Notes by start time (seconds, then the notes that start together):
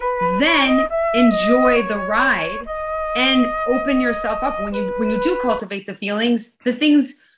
0.00 B4
0.44 C#5
0.66 D#5
0.89 E5
1.31 D#5
1.75 C#5
2.65 D#5
4.71 B4